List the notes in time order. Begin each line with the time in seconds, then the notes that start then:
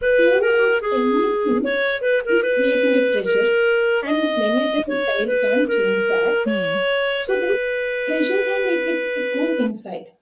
0.01 B4
0.41 A#4
0.81 G#4
1.63 C#5
2.01 B4
2.25 A#4
2.42 B4
3.24 A#4
4.05 D#5
4.86 C#5
5.26 B4
5.68 A#4
6.46 C#5
7.27 B4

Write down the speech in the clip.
too of anything is creating a pressure. And many a times child can't change that. Hmm. So there is pressure and it, it, it goes inside.